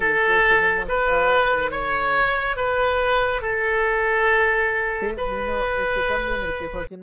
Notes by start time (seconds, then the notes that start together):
0.00 A4
0.88 B4
1.71 C#5
2.56 B4
3.41 A4
5.17 B4